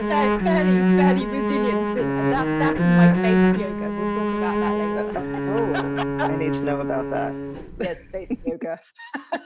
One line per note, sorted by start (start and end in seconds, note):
0.00 0.39 G#3
0.40 1.18 F#3
1.18 1.97 G#3
1.99 2.36 C#3
2.36 2.75 D#3
2.78 3.14 F3
3.14 3.54 F#3
3.56 5.14 G#3
5.17 7.54 C#3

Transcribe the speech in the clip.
fairly fairly resilient and that that's my face yoga we'll talk about that later uh, oh i need to know about that yes face yoga